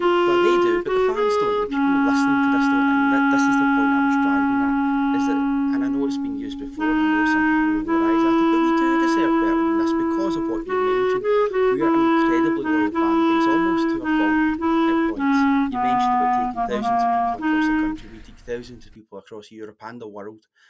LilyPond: \new Staff \with { instrumentName = "clarinet" } { \time 4/4 \tempo 4 = 107 f'4. fis'8 gis'4 cis'4~ | cis'1~ | cis'1 | dis'2 e'2~ |
e'2. fis'4 | gis'8 fis'8 e'4. dis'8 e'4~ | e'4 dis'4 e'4 cis'4 | b4. ais16 gis16 ais4 dis'4 | }